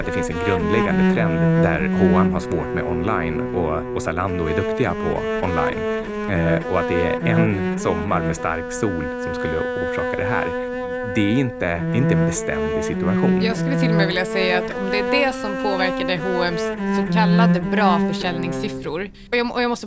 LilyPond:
\new Staff \with { instrumentName = "cello" } { \time 4/4 \tempo 4 = 102 b8 ais8 gis8 fis8 e4 fis4 | b,2.~ b,16 a8.~ | a16 gis8 a8 b8 a8 gis8 e8 b8.~ | b16 e8 fis8 gis8 e8 b4.~ b16~ |
b1 | e4 a4 fis4 e4 | a4 b4 c'4. b8 | a8 g8 f4 g4 c4 | }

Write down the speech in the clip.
att det finns en grundläggande trend där H&M har svårt med online och, och Zalando är duktiga på online. Eh, och att det är en sommar med stark sol som skulle orsaka det här. Det är inte, det är inte en beständig situation. Jag skulle till och med vilja säga att om det är det som påverkade H&M's så kallade bra försäljningssiffror. Och jag, och jag måste